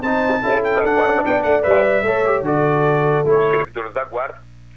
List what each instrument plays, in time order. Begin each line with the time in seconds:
0.00 tuba C4, trombone D#4, horn C5, trumpet A5
0.41 tuba C#4, trombone E4, horn A4
0.63 trumpet G5
0.83 tuba D4, trombone D4, trumpet F#5
1.03 tuba C#4
1.24 tuba B3, horn D5, trumpet G5
1.42 tuba A3, trumpet F#5
1.62 tuba G3, trombone B4, trumpet E5
2.02 tuba A3, trombone A4, horn C#5
2.25 trombone G4
2.41 tuba D3, trombone F#4, horn A4, trumpet D5
3.25 tuba A3, trombone E4, trumpet C#5